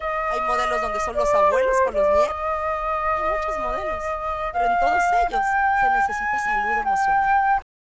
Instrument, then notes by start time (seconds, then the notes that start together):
flute
0.00 D#5
1.14 D5
1.51 C5
1.93 D5
2.26 D#5
4.53 F5
5.31 G5
6.07 G#5
6.84 G5